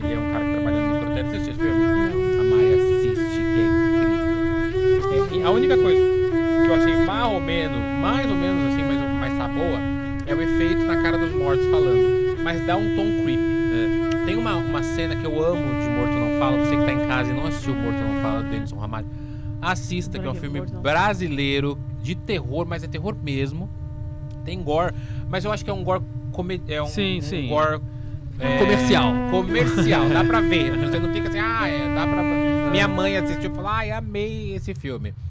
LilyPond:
\new Staff \with { instrumentName = "viola" } { \time 4/4 \tempo 4 = 57 d'4. e'8 fis'4 e'4~ | e'8 fis'16 g'16 fis'4 e'8. cis'4~ cis'16~ | cis'4.~ cis'16 e'4 fis'4 e'16~ | e'2~ e'8. d'4~ d'16~ |
d'8. cis'4 d'2~ d'16~ | d'1~ | d'2. b4 | e'2 d'2 | }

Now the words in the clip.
Ele é um cara que trabalha no necrotério. Você assistiu esse filme? Não. A Mari assiste, que é incrível. É, a única coisa que eu achei mais ou menos, mais ou menos assim, mas, mas tá boa, é o efeito na cara dos mortos falando. Mas dá um tom creepy. É. Tem uma, uma cena que eu amo de Morto Não Fala. Você que tá em casa e não assistiu Morto Não Fala, do Denison Ramalho, assista, que é um filme brasileiro de terror, mas é terror mesmo. Tem gore, mas eu acho que é um gore come, é um, Sim, um sim. gore é, Comercial. Comercial, dá pra ver. Você não fica assim, ah, é, dá pra. Ah. Minha mãe assistiu e falou, ai, amei esse filme.